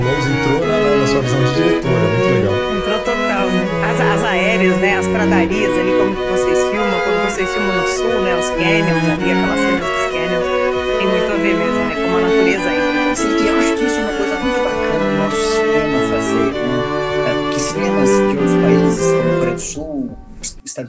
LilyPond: <<
  \new Staff \with { instrumentName = "violin" } { \time 4/4 \tempo 4 = 98 fis''4 e''4 dis''4 cis''4 | dis''4 e''8 dis''8 cis''2~ | cis''4 b'4 dis''4 f''4 | fis''4 dis''4 gis''4 fis''4 |
e''8 dis''8 cis''8 dis''4 e''4. | fis''8 g''4 e''4 fis''4.~ | fis''8 e''2~ e''8 d''4~ | d''4 b'4 g'4 c''4 | }
  \new Staff \with { instrumentName = "violin" } { \time 4/4 b'8 ais'8 gis'4 fis'8 gis'8 ais'4 | b'1 | ais'4 fis'4 b'2 | cis''4 b'2 ais'8 c''8 |
cis''8 b'2. a'8~ | a'8 b'4 a'2 b'8~ | b'4 a'4. g'8 fis'4~ | fis'4 g'4 d'4 g'8 f'8 | }
  \new Staff \with { instrumentName = "viola" } { \time 4/4 dis'8 cis'8 b8 cis'8 dis'8 e'8 fis'4~ | fis'4 b4 gis'4 fis'4~ | fis'8 e'8 dis'4 fis'4 gis'4 | fis'2 e'8 dis'8 cis'4 |
fis'2~ fis'8 e'8 b8 cis'8~ | cis'8 d'4 e'4 d'4.~ | d'2 cis'4 d'4~ | d'2 b8 a8 g4 | }
  \new Staff \with { instrumentName = "cello" } { \time 4/4 dis4 gis4 b4 e8 fis8 | b8 ais8 gis8 fis8 e4 fis4 | fis,4 b,4 b4 ais8 gis8 | ais4 b4 e4 fis8 gis8 |
ais8 b4~ b16 a8. gis4 a8~ | a8 b4 cis'4 d'8 cis'8 b8 | a8 g8 a4 a,4 d4~ | d4 g4 f4 e4 | }
>>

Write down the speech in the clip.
Lobos entrou na, na, na sua visão de diretora, muito legal. Entrou total, né? As, as, aéreas, né? As pradarias ali, como que vocês filmam, quando vocês filmam no sul, né? Os canyons ali, aquelas cenas dos canyons tem muito a ver mesmo, né? Como a natureza entra também. Sim, e eu acho que isso é uma coisa muito bacana do nosso cinema fazer, né? É, que cinemas de outros países, como a Coreia do Sul, Estados